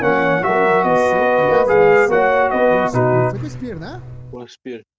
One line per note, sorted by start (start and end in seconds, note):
0.00 0.42 A#3
0.00 0.42 C#4
0.00 0.44 C#5
0.00 0.43 F#5
0.42 0.83 F#3
0.42 1.67 F#4
0.42 0.85 A#4
0.42 0.83 E5
0.83 1.46 B3
0.83 2.10 B4
0.83 1.67 D#5
1.49 1.70 A#3
1.67 2.07 G#3
1.67 2.08 G#4
1.67 2.10 F5
2.07 2.49 A#3
2.07 2.93 F#4
2.07 2.51 C#5
2.07 2.50 F#5
2.50 2.93 B3
2.50 2.93 B4
2.50 2.92 D#5
2.93 3.34 B2
2.93 3.34 D#4
2.93 3.34 F#4
2.93 3.36 B4